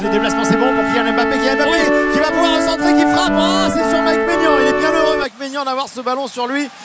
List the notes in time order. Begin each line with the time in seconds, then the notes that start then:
0.00 A3 C#4 A4 E5
1.74 D4 F#4 D5
2.26 C#4 E4 E5
2.73 D4 F#5
3.26 G3 B4 E5
3.76 A3 C#4 A4
4.26 D3 F#4 D5